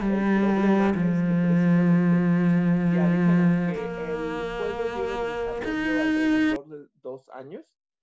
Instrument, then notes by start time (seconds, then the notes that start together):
cello
0.00 G3
0.94 F3
3.74 A#3
5.64 D#4